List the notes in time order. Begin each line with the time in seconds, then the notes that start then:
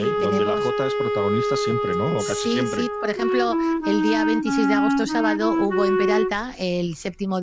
0.00 G#4
3.16 F#4
3.48 E4
3.79 D#4
4.42 C#4
5.05 D#4
5.38 E4
5.67 F#4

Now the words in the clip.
¿eh? Donde la Jota es protagonista siempre, ¿no? O casi sí, siempre. sí. Por ejemplo, el día 26 de agosto, sábado, hubo en Peralta el séptimo